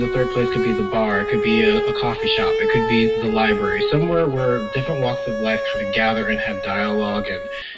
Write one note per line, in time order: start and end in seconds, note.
0.00 1.08 F#4
1.10 2.16 G#4
2.16 3.25 A4
3.26 4.35 G#4
4.35 7.62 C#5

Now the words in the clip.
the third place could be the bar, it could be a, a coffee shop, it could be the library, somewhere where different walks of life kind of gather and have dialogue and